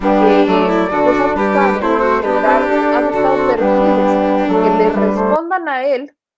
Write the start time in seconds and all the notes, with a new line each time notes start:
0.00 G3 B3 D4 G4
0.46 F#3 A3 D5
0.67 E4
0.90 D3 D4 F#4
1.35 G3 G4 B4
1.80 A3 C4 E4 C5
2.00 F#4
2.22 B3 D4 G4 B4
2.43 C4
2.68 D4 A4
3.13 D3 F#4
3.34 C4
3.56 G3 B3 D4 G4
4.48 F#3 A3 A4
4.92 G3 B4
5.14 A3 C5